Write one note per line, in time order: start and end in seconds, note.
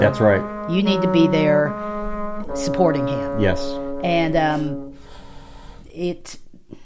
0.00 0.81 G#3
0.84 1.63 F#3
1.63 2.44 G#3
2.47 4.90 C#3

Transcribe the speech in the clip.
That's right. You need to be there supporting him. Yes. And um, it